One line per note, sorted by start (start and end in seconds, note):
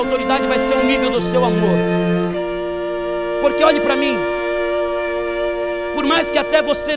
0.00 1.15 A3
0.00 1.15 C4
0.00 1.16 C5
0.00 1.17 F5
1.15 2.30 F3
1.15 6.93 F4
1.15 2.31 A4
1.15 2.33 D#5
2.33 6.93 A#3
2.33 6.93 A#4
2.33 6.93 D5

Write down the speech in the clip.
autoridade vai ser o nível do seu amor. Porque olhe para mim, por mais que até você